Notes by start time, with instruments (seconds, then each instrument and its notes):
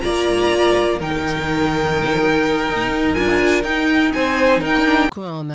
0.00 cello A#3, viola F4, violin D5 A#5
0.98 cello D#3, viola D#4, violin A#4 G5
2.69 cello D#4
3.13 cello D4, viola F4, violin G#5
3.63 cello D#4, viola D#4, violin G5
4.13 cello C4, violin C5 G#5
4.60 cello D#4, violin A#4 G5
4.85 viola D4